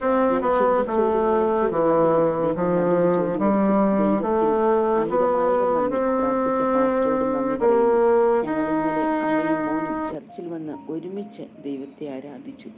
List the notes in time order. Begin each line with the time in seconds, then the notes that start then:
0.00 C4
0.41 B3
0.87 A3
1.70 E3
2.55 F3
3.38 G3
4.22 A3
5.09 B3
5.90 C4
7.59 A#3
8.44 D#4